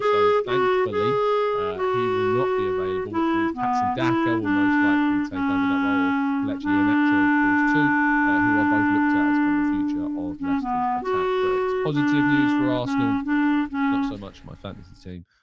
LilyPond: \new Staff \with { instrumentName = "clarinet" } { \time 4/4 \tempo 4 = 136 gis'4 fis'4 gis'2 | fis'2. e'4 | b4 e'4 d'2 | cis'2. d'4~ |
d'1~ | d'2.~ d'8 cis'8 | b4 fis'2 d'4~ | d'4 cis'4 d'4 cis'4 | }